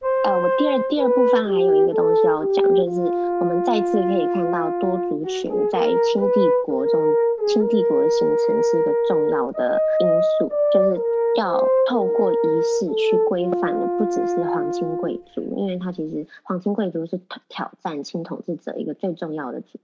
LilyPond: \new Staff \with { instrumentName = "horn" } { \time 4/4 \tempo 4 = 126 c''2 b'4 g'4 | a'4 g'4 f'2~ | f'2. fis'8 gis'8 | ais'4 b'4 ais'4. gis'8 |
ais'1 | dis''2 d''4 ais'4 | c''4 ais'2 a'4 | f'1 | }